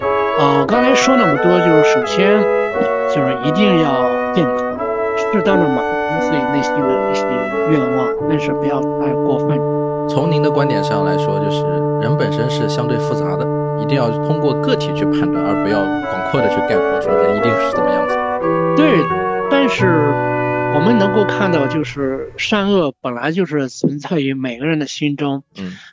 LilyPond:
<<
  \new Staff \with { instrumentName = "trumpet" } { \time 4/4 \tempo 4 = 88 cis''4 dis''8 e''8 fis''4 e''4~ | e''4 dis''2 e''4 | fis''2 e''2 | fis''1~ |
fis''1~ | fis''2~ fis''8 e''8 fis''4~ | fis''4 e''4 d''4 cis''4~ | cis''4 b'2. | }
  \new Staff \with { instrumentName = "horn" } { \time 4/4 gis'8 ais'8 b'8 cis''8 dis''4 b'4 | cis''4 b'2 a'4~ | a'4 b'2 a'4~ | a'1~ |
a'1~ | a'1 | d''4. cis''4 b'4. | ais'4 fis'2. | }
  \new Staff \with { instrumentName = "trombone" } { \time 4/4 e'4 fis'4 a'4 gis'4 | fis'2. e'4 | d'2. cis'4 | d'1~ |
d'1~ | d'2.~ d'8 e'8 | d'8 cis'8 b8 cis'8 d'8 fis'8 g'4 | fis'8 e'8 d'2. | }
  \new Staff \with { instrumentName = "tuba" } { \time 4/4 cis'4 b4. a8 gis4 | ais4 b2 cis'4 | d'4 b4 g4 a4 | d1~ |
d1~ | d2 d'4. cis'8 | b8 a8 gis8 ais8 b4 e4 | fis4 b,2. | }
>>